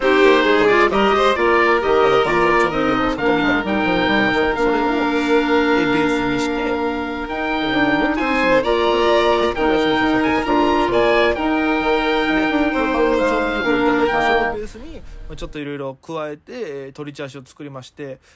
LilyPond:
<<
  \new Staff \with { instrumentName = "oboe" } { \time 4/4 \tempo 4 = 132 c''4. d''8 dis''4 d''4 | dis''4 d''4 dis''4 f''4 | g''2 f''2~ | f''1 |
g''2 gis''4 ais''4~ | ais''4 g''4. gis''8 ais''4 | gis''4 g''2.~ | g''4 f''2 g''4 | }
  \new Staff \with { instrumentName = "violin" } { \time 4/4 g'4 gis'4 ais'8 c''8 ais'4~ | ais'2~ ais'8 a'8 ais'4~ | ais'1~ | ais'1~ |
ais'2 c''4 d''4~ | d''4 ais'2. | d''4 ais'2. | c''2 ais'2 | }
  \new Staff \with { instrumentName = "clarinet" } { \time 4/4 dis'4. f'8 g'4 f'4 | g'4 f'4 dis'4 d'4 | dis'2 d'2~ | d'1 |
dis'2. f'4~ | f'4 dis'2 f'4~ | f'4 dis'2.~ | dis'2 d'4 ais4 | }
  \new Staff \with { instrumentName = "bassoon" } { \time 4/4 c'8 ais8 gis4 g8 gis8 ais4 | dis4 ais4 c'4 ais8 gis8 | g8 f8 g8 dis8 ais2~ | ais1 |
dis'4 d'4 c'4 ais4~ | ais4 dis4 dis'4 d'4 | ais4 dis'4 dis4 dis'8 d'8 | c'8 ais8 gis4 ais4 dis4 | }
>>